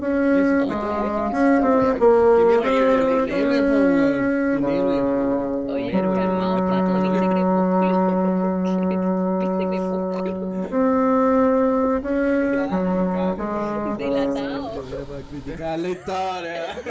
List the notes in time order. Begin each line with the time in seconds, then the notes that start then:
0.00 C#4
0.68 G#3
1.31 C#4
1.61 C4
1.99 A#3
2.62 C4
3.28 C#4
4.60 C#3
5.91 F#3
10.69 C4
12.02 C#4
12.70 F#3
13.37 G#3
13.98 C#3